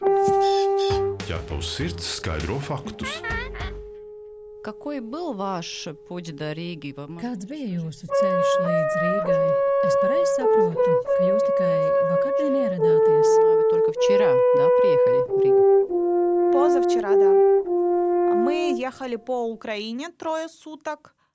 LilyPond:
\new Staff \with { instrumentName = "horn" } { \time 4/4 \tempo 4 = 102 g'2 gis'2~ | gis'1~ | gis'1~ | gis'4.~ gis'16 cis''4 dis''4 cis''16~ |
cis''4.~ cis''16 a'8 b'8 cis''4~ cis''16~ | cis''4.~ cis''16 a'2 b'16~ | b'2 g'4 f'4~ | f'4 g'4 f'2 | }